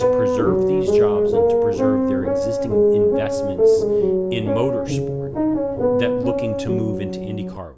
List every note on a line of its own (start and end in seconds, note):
0.00 0.43 B3
0.44 0.86 F#3
0.86 1.30 G#3
1.32 1.76 A#3
1.78 2.22 C4
2.24 2.69 C#4
2.69 3.11 G#3
3.11 3.55 C#4
3.57 3.79 A3
3.80 4.00 G#3
4.00 4.44 F#3
4.46 4.87 C#4
4.87 5.32 C#3
5.35 5.54 D#4
5.54 5.77 C#4
5.79 6.23 B3
6.23 6.66 C#4
6.66 7.55 F#3